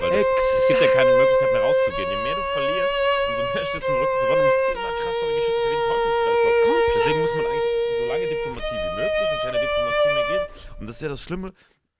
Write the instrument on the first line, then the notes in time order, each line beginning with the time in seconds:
violin
0.00 C5
1.90 C#5
3.81 C5
4.74 A#4
8.59 D#5
9.53 D5